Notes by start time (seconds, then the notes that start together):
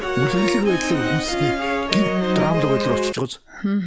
0.00 A#3 F#4 C#5 F#5
0.33 F4 A#5
0.61 C4 D#4 D#5 G#5
0.94 F#5
1.27 C#4 F4 F5
1.58 G#4 C#5
1.88 F#3 A#4 D#5
2.21 D#4 C5
2.36 A#4
2.49 G#3 G#4 C5
2.84 F#4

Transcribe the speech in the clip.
Үлгэрлэг байдлаар үүснээ гинт драмлаг байдлаар очиж байгааз.